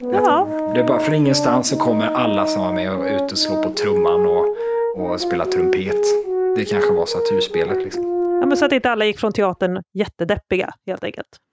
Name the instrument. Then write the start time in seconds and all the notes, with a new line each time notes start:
horn
0.00 B3
0.38 D#4
1.23 D4
1.65 D#4
2.91 C#4
3.33 D#4
3.74 G#4
4.55 A#4
4.98 D#4
5.20 F4
5.41 F#4
5.85 G#4
6.23 F#4
6.65 G#4
7.07 A#4
7.50 G#4
7.67 F#4
7.92 F4